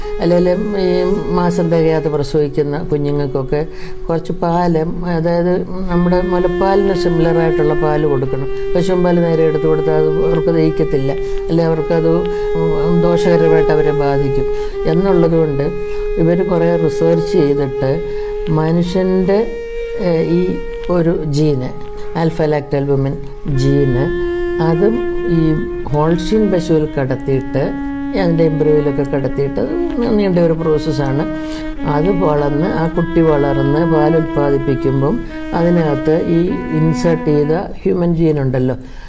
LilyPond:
\new Staff \with { instrumentName = "viola" } { \time 4/4 \tempo 4 = 51 gis'2 fis'2~ | fis'4 f'2 g'4~ | g'2 gis'2~ | gis'8 g'8 gis'2. |
ais'2 gis'2 | f'2 dis'4 cis'4~ | cis'2 dis'4 cis'8 dis'8 | e'2 dis'4 b4 | }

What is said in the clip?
അല്ലെങ്കിൽ ഈ മാസം തികയാതെ പ്രസവിക്കുന്ന കുഞ്ഞുങ്ങൾക്കൊക്കെ കുറച്ച് പാൽ അതായത് നമ്മുടെ മുലപ്പാലിന് സിമിലറായിട്ടുള്ള പാൽ കൊടുക്കണം. പശുമ്പാൽ നേരെ എടുത്തു കൊടുത്താൽ അത് അവർക്ക് ദഹിക്കത്തില്ല. അല്ലെ അവർക്കത് ദോഷകരമായിട്ട് അവരെ ബാധിക്കും. എന്നുള്ളത് കൊണ്ട് ഇവർ കുറേ റിസർച്ച് ചെയ്തിട്ട് മനുഷ്യന്റെ ഈ ഒരു ജീന് ആൽഫലാക്ടൽബുമിൻ ജീന് അതും ഈ ഹോൾഷിൻ പശുവിൽ കടത്തിയിട്ട് അതിന്റെ എംബ്രോയിലൊക്കെ കടത്തിയിട്ട് അത് നീണ്ട ഒരു പ്രോസസ്സാണ് അത് വളർന്ന് ആ കുട്ടി വളർന്ന് പാൽ ഉൽപ്പാദിപ്പിക്കുമ്പം അതിനകത്ത് ഈ ഇൻസേർട്ട് ചെയ്ത ഹ്യൂമൻ ജീൻ ഉണ്ടല്ലോ